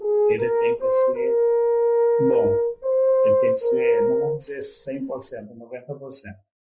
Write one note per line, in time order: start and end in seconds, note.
0.00 0.38 G#4
0.38 0.78 A#4
0.80 1.15 C5
1.15 2.77 A#4
2.82 3.61 C5
3.61 4.42 A#4